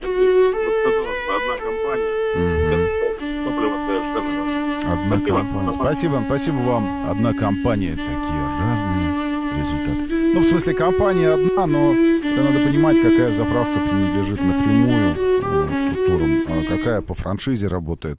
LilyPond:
\new Staff \with { instrumentName = "viola" } { \time 4/4 \tempo 4 = 113 fis'4 a'4 b'4 a'4~ | a'2 d'2~ | d'2 cis'2~ | cis'2. d'4~ |
d'2. e'4 | fis'2 e'4 d'4 | e'4 d'2 cis'4 | d'8 fis'8 g'8 cis'8 fis'8 e'8 dis'4 | }